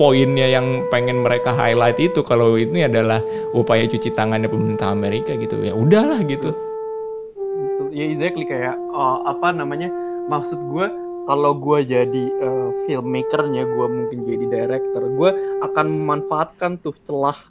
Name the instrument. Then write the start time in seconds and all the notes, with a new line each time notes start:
horn
0.00 B4
2.26 A4
7.35 G4
7.95 F4
11.89 G4
13.01 A4
14.17 G4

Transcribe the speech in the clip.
pointnya yang pengen mereka highlight itu. Kalau ini adalah upaya cuci tangannya pemerintah Amerika gitu. Ya udahlah gitu betul. Ya exactly. Kayak uh, apa namanya maksud gue kalau gue jadi uh, filmmakernya gue mungkin jadi director gue akan memanfaatkan tuh celah